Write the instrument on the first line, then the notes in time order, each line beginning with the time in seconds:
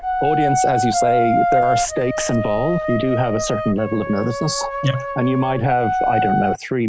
flute
0.00 F#5
0.93 F5
1.88 D#5
3.76 C#5
5.61 F#5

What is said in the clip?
audience, as you say, there are stakes involved. You do have a certain level of nervousness. Yeah. And you might have, I don't know, three